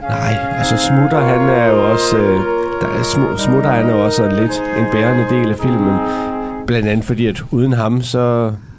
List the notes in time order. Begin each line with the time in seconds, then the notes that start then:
0.00 C#4 G#4 F5
0.55 C4 D#4
1.09 A#3 F4 C#5
1.65 C5 D#5
2.23 A#4 C#5
2.80 G#3
3.34 G3 D#4 D#5
3.91 D#3
4.46 G#3 G#4 C5
5.57 G#2 C4 D#4 G#4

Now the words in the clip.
Nej, altså Smutter, han er jo også... Øh, der er, Smu- Smutter, han er jo også lidt en bærende del af filmen. Blandt andet fordi, at uden ham, så